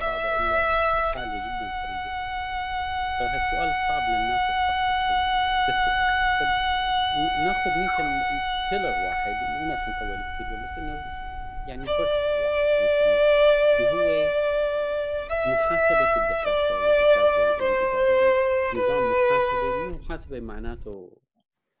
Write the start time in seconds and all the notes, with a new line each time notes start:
0.00 E5
1.16 F#5
11.86 D5
15.29 E5
16.44 D5
17.59 C5
18.74 B4